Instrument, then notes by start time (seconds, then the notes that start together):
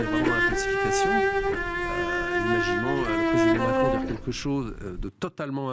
cello
0.00 D#4
0.28 F4
0.51 G4
1.54 F4
3.05 E4
3.57 C4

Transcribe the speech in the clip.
est vraiment dans la falsification. Euh, imaginons euh, le président Macron dire quelque chose de totalement